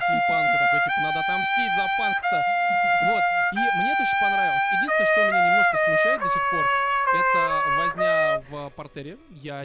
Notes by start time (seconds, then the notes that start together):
0.00 F5
0.88 G5
2.22 F5
3.55 G5
4.87 D#5
5.31 F5
5.73 D#5
6.20 C#5
7.06 C5
7.48 C#5
7.97 D#5